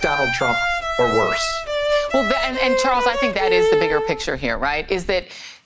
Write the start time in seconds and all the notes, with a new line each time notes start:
0.00 G5
0.39 F5
0.81 E5
1.66 D5
2.10 E5
2.52 C5
2.95 B4
3.12 C#5
3.38 A4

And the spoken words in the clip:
Donald Trump or worse. Well, and, and Charles, I think that is the bigger picture here, right? Is that